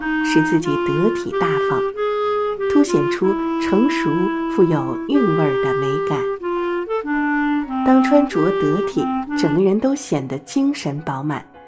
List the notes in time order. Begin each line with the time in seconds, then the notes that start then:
0.00 D#4
0.62 F4
1.30 G4
1.93 G#4
2.57 G4
2.86 F4
3.20 E4
5.11 G4
6.40 F4
6.86 A4
7.03 D4
7.65 C4
8.31 G4
8.92 C4
9.26 D4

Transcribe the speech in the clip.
使自己得体大方，凸显出成熟、富有韵味儿的美感。当穿着得体，整个人都显得精神饱满，